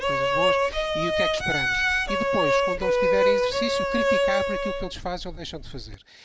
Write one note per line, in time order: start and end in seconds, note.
0.00 0.71 C#5
0.73 1.40 D#5
1.40 2.07 F#5
2.07 2.78 C#5
2.80 3.51 B4
3.51 4.92 C#5